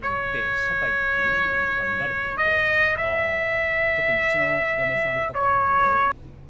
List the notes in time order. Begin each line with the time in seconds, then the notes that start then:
0.02 C#5
2.37 D#5
2.96 E5
5.34 C#5